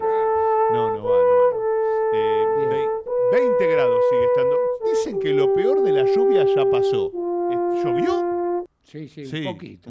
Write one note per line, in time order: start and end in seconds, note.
0.00 1.01 A4
1.03 1.52 B4
1.52 3.04 A4
3.06 4.80 B4
4.80 5.06 A4
5.11 7.12 G4
7.12 8.65 F4